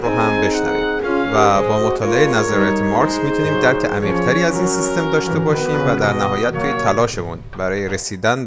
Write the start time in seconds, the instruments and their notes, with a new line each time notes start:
0.00 double bass C4, saxophone D#4, horn G#4, oboe G#5
0.53 oboe F#5
1.02 double bass C#4, saxophone F4, oboe F5
1.28 saxophone G4, horn A#4
1.48 double bass G#3, saxophone G#4, horn C5, oboe D#5
1.76 saxophone F#4
2.00 double bass A#3, saxophone F4, horn A#4, oboe C#5
2.24 double bass G#3
2.50 double bass G3, saxophone D#4
2.99 double bass G#3, horn G#4, oboe C5
3.51 double bass F#3
4.00 double bass F3, saxophone C#4, oboe C#5
4.51 double bass F#3, horn F#4, oboe A#4
5.25 double bass E3
5.50 double bass D#3, saxophone B3, oboe B4
5.78 double bass C#3
6.02 double bass B2, oboe D#5
6.49 double bass F#3, saxophone A#3, oboe C#5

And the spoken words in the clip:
رو هم بشنویم. و با مطالعه نظرات مارکس می‌تونیم درک عمیقتری از این سیستم داشته باشیم و در نهایت توی تلاشمون برای رسیدن